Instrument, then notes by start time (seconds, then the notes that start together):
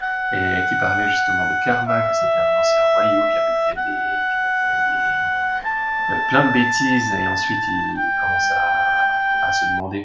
clarinet
0.00 F#5
1.86 E5
3.75 F#5
5.62 A5
7.96 G5